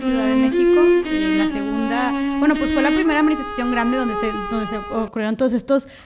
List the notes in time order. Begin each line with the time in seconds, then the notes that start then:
0.00 C4
0.52 F4
1.05 D#4
1.50 C#4
2.54 D#4
3.04 G#4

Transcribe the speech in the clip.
Ciudad de México, eh, la segunda, bueno, pues fue la primera manifestación grande donde se, donde se ocurrieron todos estos